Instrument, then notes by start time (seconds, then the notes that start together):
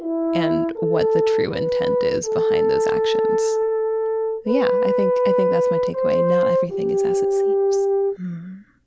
horn
0.00 E4
0.75 A4
1.49 B4
2.23 A4
4.45 B4
5.93 C5
6.69 G4